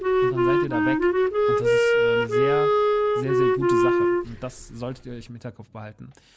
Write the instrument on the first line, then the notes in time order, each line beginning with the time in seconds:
clarinet
0.00 F#4
0.33 F4
0.68 D#4
0.99 F4
1.12 F#4
1.30 G#4
1.62 A#4
2.28 G#4
3.24 F#4
3.58 F4